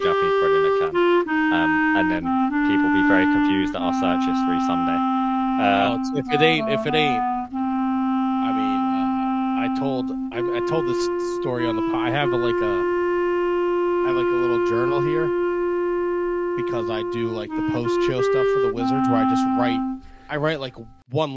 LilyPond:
\new Staff \with { instrumentName = "clarinet" } { \time 4/4 \tempo 4 = 96 g'4. f'8 dis'4. c'8 | d'2 c'2~ | c'2 b8 a8 b4 | c'1~ |
c'8 f'2 e'4 f'8~ | f'1~ | f'1 | dis'8 f'8 g'4 c'2 | }